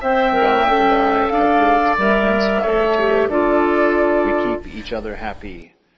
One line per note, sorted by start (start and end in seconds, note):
0.00 0.65 C4
0.00 0.33 C5
0.00 1.32 E5
0.00 1.28 G5
0.33 0.66 A#4
0.65 1.30 C#4
0.65 1.98 A4
1.28 1.96 D4
1.28 2.62 D5
1.28 1.94 F5
1.97 2.63 G3
1.97 2.63 A#4
1.97 3.29 E5
2.62 3.28 A3
2.62 2.96 A4
2.62 3.28 C#5
2.98 3.30 G4
3.28 4.60 D4
3.28 4.62 F4
3.28 4.62 A4
3.28 4.61 D5